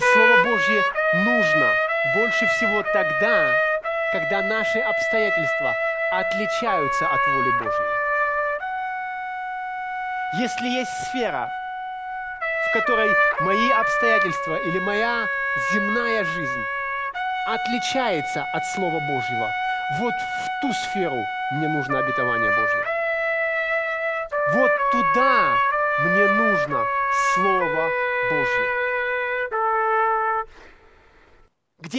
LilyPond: \new Staff \with { instrumentName = "trumpet" } { \time 4/4 \tempo 4 = 63 b'8 cis''8 dis''4 e''4 dis''4 | e''2. cis''4 | d''4 fis''2.~ | fis''4 e''8 d''8 cis''8 d''8 cis''4~ |
cis''2 fis''2~ | fis''2. d''4 | e''4. d''8 cis''4 d''4 | cis''4 b'2 a'4 | }